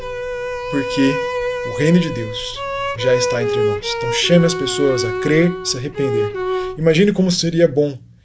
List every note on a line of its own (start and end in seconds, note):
0.00 2.54 B4
2.55 2.97 C#5
2.98 3.39 B4
3.39 3.81 G#4
3.81 4.23 A#4
4.23 5.92 F#4
5.94 6.34 G#4
6.34 6.76 F#4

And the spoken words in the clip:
Porque o reino de Deus já está entre nós. Então chame as pessoas a crer e se arrepender. Imagine como seria bom